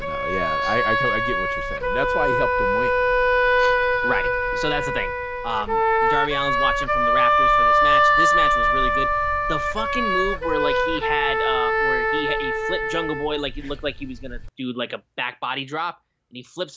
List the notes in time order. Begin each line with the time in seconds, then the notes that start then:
0.00 C#5
1.81 B4
5.67 A4
6.29 C#5
6.87 D5
9.75 C#5
10.41 B4
11.00 A4